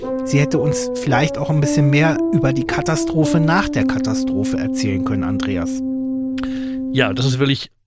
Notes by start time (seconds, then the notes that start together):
0.01 C4
0.54 B3
1.10 C#4
1.61 D4
2.14 E4
2.70 F4
2.93 E4
3.21 D4
3.75 C4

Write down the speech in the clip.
Sie hätte uns vielleicht auch ein bisschen mehr über die Katastrophe nach der Katastrophe erzählen können, Andreas. Ja, das ist wirklich